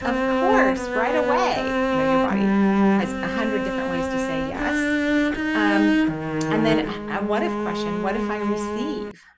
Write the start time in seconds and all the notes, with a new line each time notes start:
0.01 C4
0.76 B3
1.55 C4
2.29 G3
3.02 C4
4.57 D4
5.35 D#4
6.08 D#3
6.85 G#3